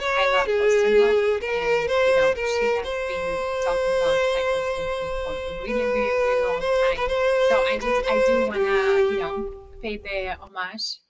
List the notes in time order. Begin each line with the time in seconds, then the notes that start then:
0.00 C#5
0.46 G#4
1.41 A#4
1.87 C5
2.35 A#4
2.84 C5
5.67 B4
6.60 C5
6.96 B4
7.08 C5
7.81 B4
8.03 C5
8.53 G4